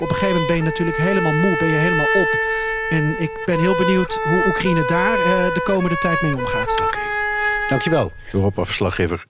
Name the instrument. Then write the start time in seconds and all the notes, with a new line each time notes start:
oboe
0.00 B4
0.59 A4
3.50 B4
4.08 A4
4.64 B4
5.78 C#5
6.37 B4
6.66 A4
6.93 G#4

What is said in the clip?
Op een gegeven moment ben je natuurlijk helemaal moe, ben je helemaal op. En ik ben heel benieuwd hoe Oekraïne daar uh, de komende tijd mee omgaat. Oké, dankjewel, Europa-verslaggever